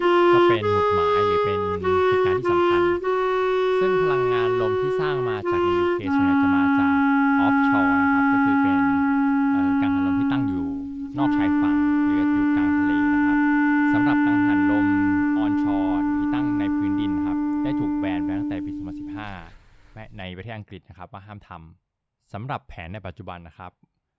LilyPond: \new Staff \with { instrumentName = "clarinet" } { \time 4/4 \tempo 4 = 100 f'4 gis'2 fis'4 | f'4 fis'2.~ | fis'4 f'4 cis'2~ | cis'1~ |
cis'2~ cis'8 d'4.~ | d'1~ | d'1~ | d'1 | }